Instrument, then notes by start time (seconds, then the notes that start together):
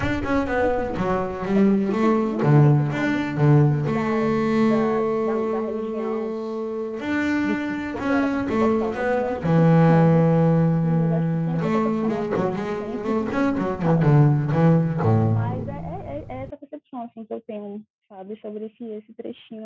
double bass
0.00 D4
0.23 C#4
0.46 B3
0.97 F#3
1.45 G3
1.92 A3
2.42 D3
2.92 D4
3.37 D3
3.86 A3
7.00 D4
7.99 C#4
8.49 A3
8.94 B3
9.43 E3
11.61 A3
12.08 G#3
12.36 F#3
12.55 G#3
13.03 A3
13.31 C#4
13.57 F#3
13.82 E3
14.02 D3
14.51 E3
15.02 A2